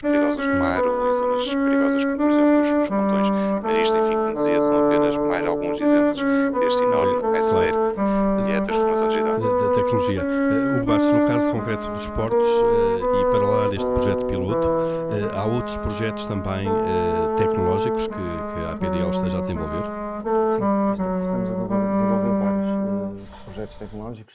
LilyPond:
\new Staff \with { instrumentName = "bassoon" } { \time 4/4 \tempo 4 = 83 d'8 cis'8 b4 cis'4 d'4 | g4 a4 d2 | d'8 cis'8 b4 a4 g4 | a4 b4 cis'4 d'4 |
gis4 ais4 b4 b,4 | e4 gis2 a4~ | a4 gis4 fis4 gis4 | a8 g8 fis4 g2 | }